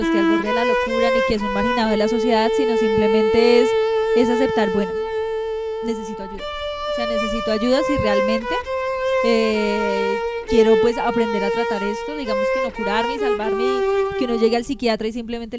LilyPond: \new Staff \with { instrumentName = "violin" } { \time 4/4 \tempo 4 = 132 e'4 b'4 c''4 b'4 | a'1~ | a'1~ | a'2 d''2~ |
d''4 c''4. b'8 c''4~ | c''4 ais'2 a'4 | ais'2. c''4 | ais'4 gis'8 g'2~ g'8 | }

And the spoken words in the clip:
esté al borde de la locura ni que es un marginado de la sociedad, sino simplemente es, es aceptar, bueno, necesito ayuda. O sea, necesito ayuda si realmente eh, quiero pues aprender a tratar esto, digamos que no curarme y salvarme y que uno llegue al psiquiatra y simplemente